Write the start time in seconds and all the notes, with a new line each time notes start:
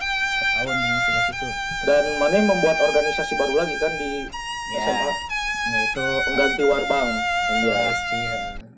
0.00 G5
0.67 F5
1.32 G5
4.32 A#5
5.29 G#5
5.96 F#5
6.58 F5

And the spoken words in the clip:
satu tahun jeung suka gitu Dan mana membuat organisasi baru lagi kan di ya SMA ya itu pengganti Warbang. Kelas sih eh,